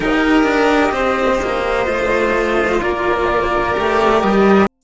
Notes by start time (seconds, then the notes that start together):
0.00 D#4 G4 A#4 D#5
0.43 D4
0.91 C4 C5
1.42 A#3
1.85 A3 F4
2.81 A#3 A#4 D5
3.73 A3 G4
4.21 G3 D#5